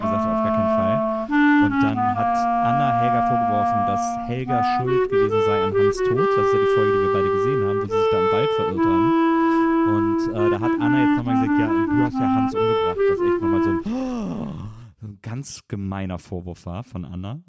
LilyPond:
\new Staff \with { instrumentName = "clarinet" } { \time 4/4 \tempo 4 = 139 a2. d'4 | cis'8 b8 ais2.~ | ais2~ ais16 b4 fis'8 g'16~ | g'16 a'4 g'8 fis'8 g'4.~ g'16~ |
g'2~ g'16 a'4.~ a'16~ | a'16 e'2.~ e'8. | f'8 e'8 d'4 c'8 d'8 e'8 d'8 | c'4 a'4 g'8 f'8 e'4 | }